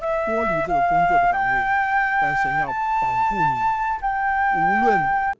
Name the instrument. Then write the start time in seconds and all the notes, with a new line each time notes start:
flute
0.00 E5
0.68 F5
1.32 G5
2.66 A5
4.01 G5